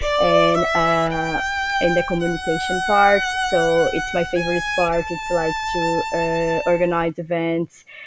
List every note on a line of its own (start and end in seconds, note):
0.01 0.55 D5
0.55 1.09 E5
1.10 2.19 G5
2.19 4.35 F#5
4.35 4.89 G#5
4.92 7.10 A5